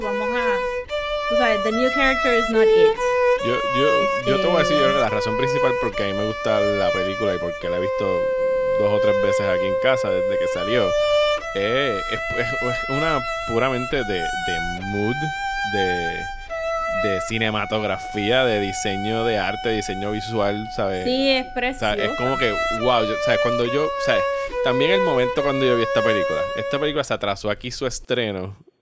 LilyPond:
\new Staff \with { instrumentName = "violin" } { \time 4/4 \tempo 4 = 71 b'4 d''4 e''4 a'8 b'8 | cis''4 d''4 b'4 d''4~ | d''4 c''2.~ | c''8 d''4 e''2~ e''8~ |
e''8 fis''4 g''2 e''8~ | e''8 fis''2.~ fis''8~ | fis''2 e''4 d''4 | cis''4 b'4 cis''2 | }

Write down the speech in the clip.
vamos a, tú sabes, the new character is not it. Yo, yo, yo te voy a decir, yo Este- creo que la razón principal porque a mí me gusta la película y porque la he visto dos o tres veces aquí en casa desde que salió, eh, es, es- es una puramente de, de mood, de, de cinematografía, de diseño de arte, diseño visual, ¿sabes? Sí, es O sea, preciosa. es como que, wow, yo- ¿sabes? Cuando yo, ¿sabes? También el momento cuando yo vi esta película. Esta película se atrasó aquí su estreno